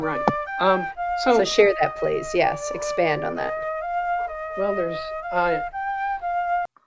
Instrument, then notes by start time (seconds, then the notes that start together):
flute
0.01 D5
0.46 G5
0.96 F5
1.43 D#5
2.39 D5
3.35 D#5
3.81 F5
4.27 D#5
5.22 F5
5.72 G5
6.20 F5